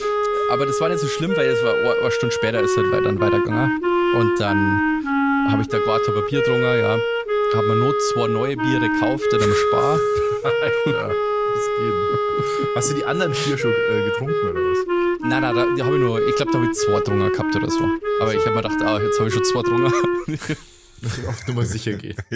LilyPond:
\new Staff \with { instrumentName = "clarinet" } { \time 4/4 \tempo 4 = 95 gis'2 ais'2 | fis'4 f'8 dis'8 f'4 dis'4 | cis'4 gis'4 ais'4. gis'8~ | gis'4. dis'4 gis'4.~ |
gis'8 ais'4 gis'2~ gis'8~ | gis'4. ais'4 gis'8 fis'8 f'8 | dis'8 f'8 fis'8 gis'8 e'8 gis'8 fis'8 dis'8 | e'8 gis'8 a'8 dis'8 gis'8 fis'8 f'4 | }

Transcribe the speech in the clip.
Aber das war nicht so schlimm, weil es war eine Stunde später ist halt dann weitergegangen. Und dann habe ich da gewartet, habe ein Bier getrunken, ja. Habe mir nur zwei neue Biere gekauft in einem Spar. Alter, was geht denn? Hast du die anderen vier schon äh, getrunken oder was? nein, nein, da, die habe ich nur, ich glaube, da habe ich zwei getrunken gehabt oder so. Aber so. ich habe mir gedacht, ah, jetzt habe ich schon zwei getrunken. Ich auf Nummer sicher gehe.